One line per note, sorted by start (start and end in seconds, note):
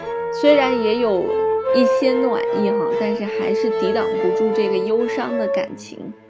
0.02 1.23 A#4
1.24 1.63 A4
1.63 2.01 C5
2.01 3.23 A#4
3.23 5.26 A4
5.27 5.68 C#5